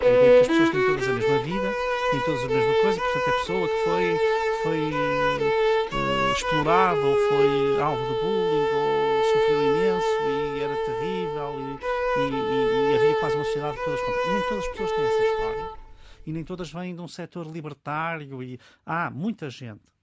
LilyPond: \new Staff \with { instrumentName = "violin" } { \time 4/4 \tempo 4 = 122 b4 e'8 fis'8 g'8 a'8 b'4~ | b'4 a'4 b'4 a'4~ | a'2 b'4 a'4 | cis''4 b'8 a'8 gis'2 |
a'1~ | a'1 | b'4 a'2. | b'2 a'2 | }